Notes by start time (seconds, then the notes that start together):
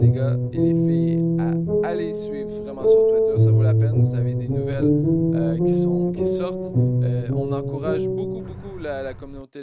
0.00 B2
0.54 E3
1.66 G#3
2.82 A3
3.35 A2
3.94 B2
4.48 C#3
4.79 D3
5.02 E3
5.58 F3
6.18 F#3
6.74 B2
7.29 C#3
7.85 F#3